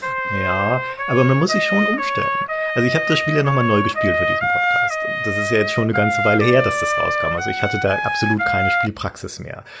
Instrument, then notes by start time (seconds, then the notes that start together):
trumpet
0.02 C5
0.97 C#5
1.48 D#5
1.97 C#5
2.48 D#5
3.44 C#5
3.94 D#5
4.40 F5
4.90 D#5
5.93 F5
6.39 D5
7.37 F#5
7.87 G#5
8.38 F5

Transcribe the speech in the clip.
Ja, aber man muss sich schon umstellen. Also ich habe das Spiel ja nochmal neu gespielt für diesen Podcast. Das ist ja jetzt schon eine ganze Weile her, dass das rauskam. Also ich hatte da absolut keine Spielpraxis mehr.